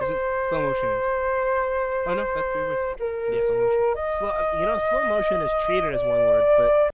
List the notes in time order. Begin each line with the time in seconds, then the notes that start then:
0.00 C5
2.99 A#4
3.94 D#5
5.92 D5